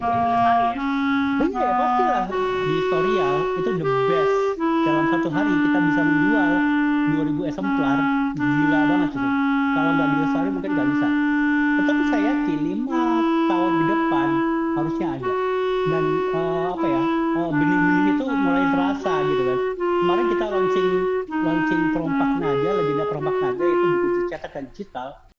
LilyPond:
\new Staff \with { instrumentName = "clarinet" } { \time 4/4 \tempo 4 = 79 ais4 cis'4 b4 fis'4~ | fis'4 g'4 e'4 d'4~ | d'2 cis'4 d'4 | cis'2 d'2~ |
d'4 e'2. | fis'2 e'4 d'4 | cis'4 fis'4 f'4 fis'4 | dis'4 cis'8 gis'4 fis'8 f'4 | }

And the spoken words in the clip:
buku di Lestari ya? Iya, pastilah. Di Storyal itu the best. Dalam satu hari kita bisa menjual 2000 eksemplar, gila banget itu. Kalau nggak di Lestari mungkin nggak bisa. Tetapi saya yakin lima tahun ke depan harusnya ada. Dan uh, apa ya, uh, benih-benih itu mulai terasa gitu kan. Kemarin kita launching launching perompak naga, legenda perompak naga itu buku dicetak dan digital.